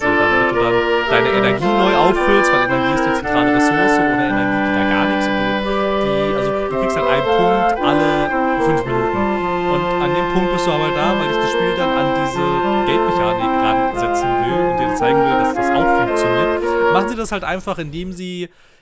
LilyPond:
<<
  \new Staff \with { instrumentName = "flute" } { \time 4/4 \tempo 4 = 112 d''2 e''4 f''8 a''8 | g''2 fis''2 | g''2~ g''8 d''4.~ | d''8 e''4 f''4 g''4.~ |
g''8 a''2.~ a''8~ | a''2 g''4 a''4~ | a''4 g''4 f''8 g''8 gis''4 | g''4 f''4 dis''4 cis''4 | }
  \new Staff \with { instrumentName = "oboe" } { \time 4/4 a'4 ais'2 c''4 | d''4 c''8 ais'8 a'2 | b'1~ | b'8 c''2 b'4 c''8~ |
c''1~ | c''1~ | c''1 | ais'4 gis'8 ais'8 c''4 ais'4 | }
  \new Staff \with { instrumentName = "clarinet" } { \time 4/4 f'2 g'4 f'4~ | f'4 e'4 d'2~ | d'2~ d'8 g'4.~ | g'4. a'4 f'4 e'8~ |
e'8 f'2.~ f'8~ | f'2 e'4 f'4~ | f'4 e'4 f'4. dis'8 | cis'8 dis'8 f'2. | }
  \new Staff \with { instrumentName = "bassoon" } { \time 4/4 d'8 c'8 ais4 a8 g8 a4 | b4 c'4 d'4 d4 | g1~ | g8 c'8 b8 a4 d'4 c'8 |
ais8 a8 g8 f2~ f8~ | f8 g8 a8 ais8 c'4 f8 g8 | a8 f8 c'4 gis4 f4 | ais8 c'8 cis'4 a4 ais4 | }
>>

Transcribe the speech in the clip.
So, damit du dann deine Energie neu auffüllst, weil Energie ist die zentrale Ressource. Ohne Energie geht da gar nichts. Und du, die, also du kriegst halt einen Punkt alle fünf Minuten. Und an dem Punkt bist du aber da, weil dich das Spiel dann an diese Geldmechanik ransetzen will und dir zeigen will, dass das auch funktioniert. Machen sie das halt einfach, indem sie